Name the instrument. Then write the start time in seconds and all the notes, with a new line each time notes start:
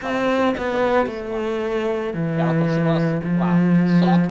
cello
0.01 C4
0.56 B3
1.06 A3
2.13 E3
3.23 F3